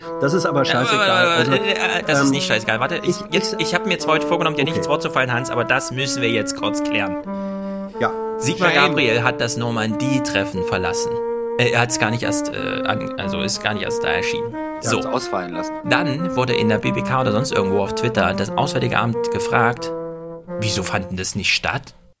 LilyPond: \new Staff \with { instrumentName = "bassoon" } { \time 4/4 \tempo 4 = 91 e2 a4 gis8 fis8 | gis4 a4 d4 e4 | e'4 cis'4 d'4 g4 | a4 d2 d'4 |
ais2 dis'8 d'8 c'4 | g8 gis8 ais4 dis'8 c'8 f'8 dis'8 | d'8 c'8 ais8 g8 c'8 ais8 a8 g8 | f4 ais4 e4 f4 | }